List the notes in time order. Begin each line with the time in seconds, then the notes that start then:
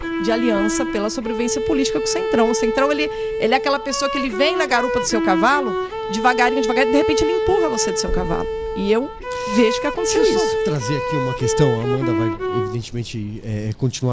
0.02 E4
1.22 A4
3.89 C#5
4.32 F#4
4.69 B4
5.09 E4
5.51 F#4
5.90 A4
9.22 B4
9.96 A4
10.79 B4
11.40 A4
11.82 G#4
12.00 E4
12.39 F#4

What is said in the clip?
de aliança pela sobrevivência política com o Centrão. O Centrão, ele, ele é aquela pessoa que ele vem na garupa do seu cavalo, devagarinho, devagarinho, de repente ele empurra você do seu cavalo. E eu vejo que aconteceu Deixa eu isso. Trazer aqui uma questão, a Amanda vai, evidentemente, é, continuar